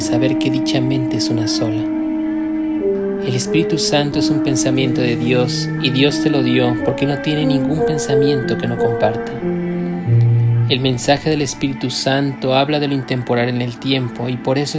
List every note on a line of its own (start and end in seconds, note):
0.00 2.79 D#4
2.79 3.44 G3
3.44 4.10 G#3
4.12 4.77 D#4
4.77 6.09 D#3
6.09 6.75 D#4
6.79 7.40 C#4
7.40 7.73 C4
7.77 8.08 A#3
8.08 8.41 A3
8.42 8.75 F3
8.76 9.40 A#3
9.40 10.05 F3
10.05 10.71 A#2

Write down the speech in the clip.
saber que dicha mente es una sola. El Espíritu Santo es un pensamiento de Dios y Dios te lo dio porque no tiene ningún pensamiento que no comparta. El mensaje del Espíritu Santo habla de lo intemporal en el tiempo y por eso